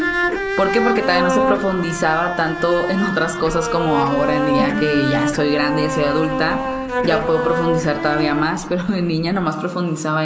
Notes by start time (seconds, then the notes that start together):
0.00 F4
0.35 G4
0.99 C4
1.56 F4
3.48 A#3
4.07 C4
4.72 D4
5.36 C4
6.89 B3
7.06 A3
7.21 B3
7.86 E4